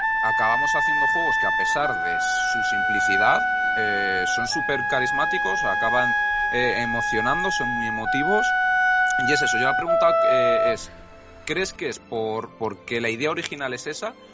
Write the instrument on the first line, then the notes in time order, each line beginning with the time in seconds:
clarinet
0.00 A5
1.80 F#5
4.49 G#5
8.04 F#5
9.85 E5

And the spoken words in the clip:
acabamos haciendo juegos que a pesar de su simplicidad eh, son súper carismáticos, acaban eh, emocionando, son muy emotivos. Y es eso, yo la pregunta eh, es, ¿crees que es por porque la idea original es esa